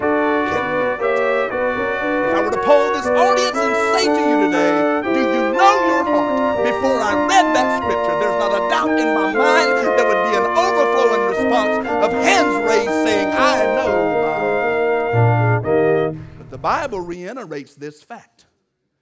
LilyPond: <<
  \new Staff \with { instrumentName = "trumpet" } { \time 4/4 \tempo 4 = 119 d''2 e''4 d''4~ | d''4 cis''4 d''4 e''4 | fis''2 g''4 a''4 | ais''2~ ais''8 a''4 ais''8~ |
ais''4. g''4 f''4 dis''8~ | dis''8 d''2 dis''4 f''8~ | f''4. g''2 f''8~ | f''2. dis''4 | }
  \new Staff \with { instrumentName = "horn" } { \time 4/4 a'4 b'4 cis''4 b'8 ais'8 | b'4 ais'4 b'4 a'4~ | a'4 d''4 c''2 | d''4. dis''8 d''8 dis''4 d''8~ |
d''4. ais'4 c''4.~ | c''8 ais'2~ ais'8 a'8 ais'8~ | ais'2~ ais'8 c''4. | ais'8 c''8 ais'4. gis'8 g'4 | }
  \new Staff \with { instrumentName = "trombone" } { \time 4/4 fis'2 g'4 fis'4~ | fis'2. e'4 | d'4 a'4 g'4 f'4~ | f'4 g'4 f'2~ |
f'4. dis'4 c'4 f'8~ | f'2~ f'8 dis'4 d'8 | dis'8 f'8 d'8 dis'2~ dis'8~ | dis'2 d'4 ais4 | }
  \new Staff \with { instrumentName = "tuba" } { \time 4/4 d'4 b4 ais4 b8 cis'8 | d'8 e'8 fis'4 b4 cis'4 | d'2 e'4 f'8 e'8 | d'8 c'8 ais8 c'8 d'8 dis'8 c'8 ais8~ |
ais4. dis'4 a4.~ | a8 ais2 c'4 ais8 | c'8 d'8 ais8 dis'8 d'8 c'8 ais8 gis8 | ais8 gis8 ais4 ais,4 dis4 | }
>>